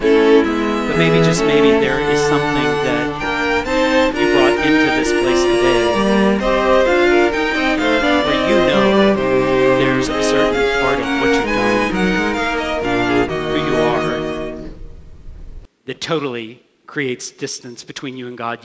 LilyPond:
<<
  \new Staff \with { instrumentName = "violin" } { \time 4/4 \tempo 4 = 131 a'4 e''2. | fis''2. g''4 | a''4 ais''4 g''4 ais''4~ | ais''2 dis''4 f''4 |
g''4 f''4 dis''4 d''4 | c''2 dis''4 f''4 | fis''4 gis''4 fis''4 f''8 dis''8 | f''4 dis''2. | }
  \new Staff \with { instrumentName = "violin" } { \time 4/4 e'2 gis'4 a'4~ | a'2. ais'4 | c''4 ais'2~ ais'8 d''8~ | d''2 c''4. ais'8~ |
ais'8 dis''8 c''8 d''4 c''4 b'8 | g'2 gis'2 | ais'4 b'4 ais'2~ | ais'8 gis'8 fis'2. | }
  \new Staff \with { instrumentName = "viola" } { \time 4/4 cis'4 b2 cis'4 | d'1 | dis'4 f'4 dis'4 f'4~ | f'4 ais4 g'4 f'4 |
dis'4. d'8 dis'8 f'8 g'4 | dis'2. cis'4~ | cis'4 dis'2. | d'4 ais2. | }
  \new Staff \with { instrumentName = "cello" } { \time 4/4 a4 gis4 e4 a4 | d2. ais4 | c'4 d'4 dis'4 d'8 c'8 | ais4 g4 c'4 d'4 |
dis'8 c'8 a8 b8 c'4 g4 | c2 c'4 cis'4 | ais4 gis4 fis8 gis8 ais4 | ais,4 dis2. | }
>>